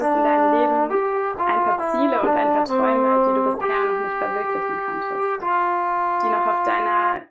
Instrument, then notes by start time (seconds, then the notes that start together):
trombone
0.00 D4
0.89 G4
1.38 F4
1.78 E4
2.25 D4
2.67 C4
3.61 G4
5.40 F4